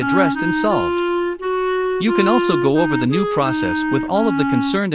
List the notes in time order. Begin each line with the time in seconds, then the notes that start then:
0.00 C#4
0.34 D#4
0.68 F4
1.39 F#4
2.05 F4
2.71 D#4
3.08 G#4
3.41 D#4
4.11 C#4